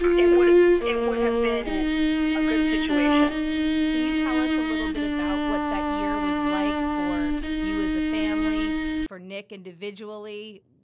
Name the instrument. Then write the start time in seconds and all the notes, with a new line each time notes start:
viola
0.00 F4
0.81 A#3
1.66 D#4
2.89 D4
3.30 D#4
4.94 D4
7.42 D#4